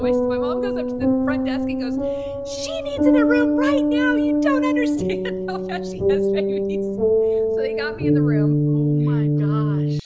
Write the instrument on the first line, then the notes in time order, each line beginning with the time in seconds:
tuba
0.00 B3
1.00 C4
1.96 C#4
2.97 D4
4.99 F#3
6.00 G3
6.97 A3
8.00 D3